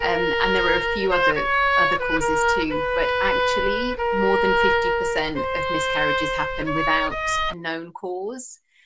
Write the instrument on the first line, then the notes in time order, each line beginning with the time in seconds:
oboe
0.00 A#4
1.10 C5
1.35 C#5
1.99 B4
2.20 A#4
2.69 B4
3.97 A#4
5.35 C5
6.65 C#5
7.10 D#5